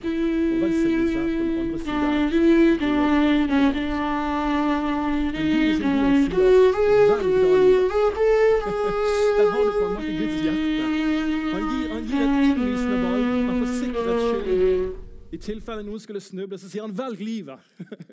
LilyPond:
\new Staff \with { instrumentName = "viola" } { \time 4/4 \tempo 4 = 129 e'1 | d'4 e'4 d'4. cis'8 | d'2.~ d'8 dis'8~ | dis'8 cis'4 fis'4 gis'4 fis'8~ |
fis'4 gis'8 a'4 gis'4.~ | gis'4. dis'2~ dis'8~ | dis'2 cis'4 b4~ | b2 ais4 fis4 | }